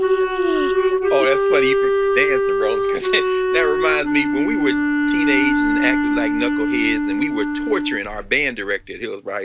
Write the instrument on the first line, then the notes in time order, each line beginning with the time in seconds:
clarinet
0.00 F#4
1.01 G4
3.00 F#4
4.01 D4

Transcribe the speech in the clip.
Oh, that's funny. You dancing, bro. Because that reminds me when we were teenagers and acted like knuckleheads, and we were torturing our band director at Hillsboro High